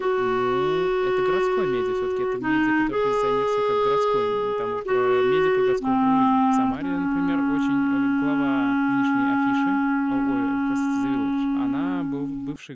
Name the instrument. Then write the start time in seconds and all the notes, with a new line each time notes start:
clarinet
0.00 F#4
2.41 D#4
2.89 G#4
4.85 F#4
5.79 C4
6.77 C#4